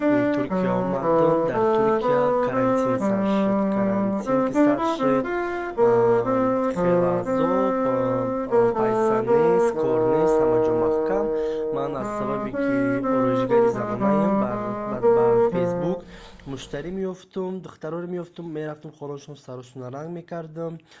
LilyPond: \new Staff \with { instrumentName = "bassoon" } { \time 4/4 \tempo 4 = 120 d'4 fis4 e4 a4 | b4 c'4 g2~ | g8 c'8 d'8 e'8 c'8 f'4 ais8~ | ais8 c'4 f4 c'4.~ |
c'4 ais8 a4 ais4 dis8~ | dis1 | gis4 cis'4 c'4 ais8 gis8 | g4 gis4 ais4 f4 | }